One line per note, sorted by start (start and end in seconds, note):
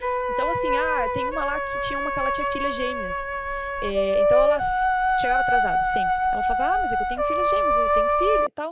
0.00 1.31 B4
1.31 3.92 C#5
3.93 4.57 D5
4.57 7.17 F#5
7.17 8.47 D5